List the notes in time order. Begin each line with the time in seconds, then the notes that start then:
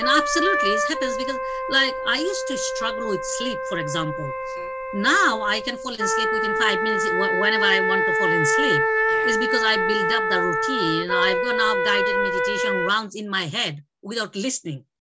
0.00 D5
0.92 C5
5.99 A4
11.09 B4